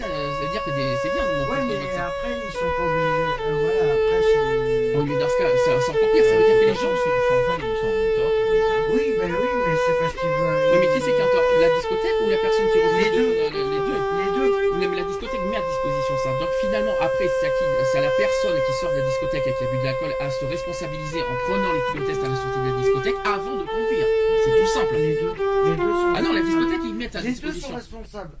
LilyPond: \new Staff \with { instrumentName = "violin" } { \time 4/4 \tempo 4 = 71 cis''2. b'4 | a'2 b'4 a'4 | b'4 a'2 b'4 | c''4 b'4 a'2 |
g'2 c''2~ | c''1~ | c''4 b'4 g'2 | a'2 g'8 f'8 e'4 | }